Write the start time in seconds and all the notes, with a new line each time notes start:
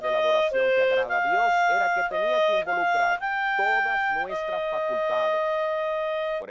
0.00 D#5
0.51 C5
1.08 F5
2.10 D#5
2.65 F5
3.19 G5
4.28 D#5